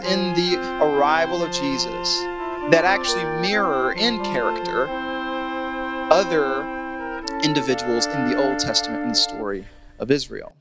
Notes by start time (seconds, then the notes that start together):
0.00 F3 F4 C5 G#5
0.46 C4 G5
0.90 C3 E4
1.36 F3 F4 A5
2.15 F4
2.37 E4
2.59 D4 D5
2.83 C4
3.03 A#3 G5
3.49 C4 E4 C5
3.94 F3 F4 A5
4.17 G3
4.42 A3
4.61 F3
4.85 C4 E4 G5
6.98 A#4
7.22 C#4 A4 A5
7.67 D4 F5